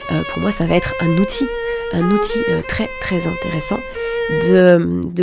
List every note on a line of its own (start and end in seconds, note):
0.00 0.64 C#5
0.67 1.32 C5
1.32 1.98 A#4
2.00 2.29 G#4
2.29 2.62 A#4
2.63 3.94 C5
3.94 4.60 A#4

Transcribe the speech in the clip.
pour moi ça va être un outil, un outil très très intéressant de,